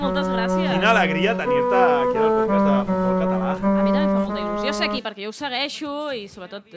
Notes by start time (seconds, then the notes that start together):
0.01 F#3
1.43 B3
2.13 A3
2.46 G3
2.86 F#3
3.61 G3
4.27 G#3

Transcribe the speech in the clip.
Moltes gràcies. Quina alegria tenir-te aquí en el podcast de Futbol Català. A mi també em fa molta il·lusió ser aquí, perquè jo ho segueixo i sobretot